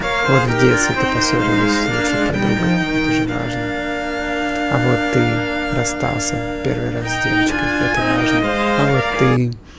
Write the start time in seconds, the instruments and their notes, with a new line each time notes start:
0.00 cello A#3 A#4, trumpet C#5, violin F5
0.24 cello G#4, trumpet C5
0.46 cello D#4 G4, trumpet A#4, violin G5
0.70 cello D4 F4
0.94 cello C4 D#4, trumpet C5
1.19 cello A#3
1.38 cello G#3, violin F5
1.86 cello A#3 D4, trumpet A#4
2.11 cello G#3
2.33 cello G3 D#4, violin G5
2.58 cello F3
2.80 cello D#3
3.27 cello A#3 D4, violin F5
7.01 cello D#4, violin G5
7.48 cello D4 F4, violin G#5
7.95 cello C4 D#4, trumpet D#5
8.18 cello A#3, violin G5
8.42 cello G#3 C5, violin F5
8.89 cello A#3 A#4, trumpet D5
9.15 cello G#4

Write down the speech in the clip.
Вот в детстве ты поссорилась с лучшей подругой. Это же важно. А вот ты расстался первый раз с девочкой, это важно. А вот ты